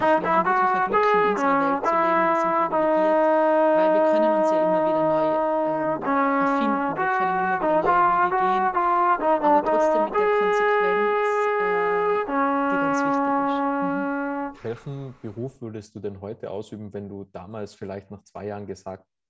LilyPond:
\new Staff \with { instrumentName = "trombone" } { \time 4/4 \tempo 4 = 132 dis'8 e'8 fis'4 gis'4 cis'4 | e'2 dis'2~ | dis'1~ | dis'4~ dis'16 cis'2 fis'8.~ |
fis'8. dis'8 f'4 fis'4 f'8.~ | f'16 dis'8 d'8 dis'4 gis'4.~ gis'16~ | gis'2. cis'4~ | cis'1 | }